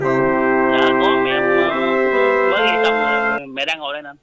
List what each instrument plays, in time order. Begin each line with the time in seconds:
0.00 bassoon C3, horn E4, trumpet G4 C5
1.29 horn F4, trumpet D5
1.69 bassoon C4, horn G4, trumpet C5 E5
2.10 bassoon B3
2.56 bassoon A3, horn A4, trumpet F5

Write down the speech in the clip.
không dạ có mẹ em ờ, cũng mới nghe xong rồi mẹ đang ngồi đây nè